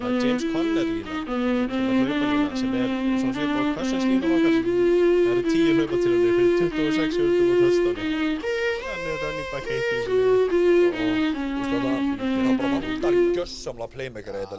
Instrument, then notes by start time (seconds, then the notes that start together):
viola
0.00 B3
0.40 E4
1.05 D#4
1.26 B3
1.68 C4
2.07 D4
2.50 C4
3.34 D4
3.78 C4
4.22 E4
4.63 F4
5.44 E4
5.90 F4
6.71 D#4
7.10 F4
7.96 D#4
8.42 A#4
8.81 C5
9.65 A#4
10.06 F#4
10.50 F4
10.92 D#4
11.33 C#4
12.18 C4
12.58 C#4
12.82 D#4
13.01 F4